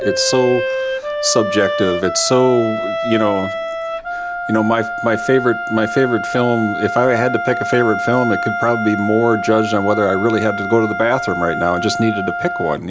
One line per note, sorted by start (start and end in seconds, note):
0.00 1.00 C5
1.02 2.01 D5
2.01 4.01 E5
4.02 12.77 F5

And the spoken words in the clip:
It's so subjective. It's so you know, you know my my favorite my favorite film. If I had to pick a favorite film, it could probably be more judged on whether I really had to go to the bathroom right now and just needed to pick one.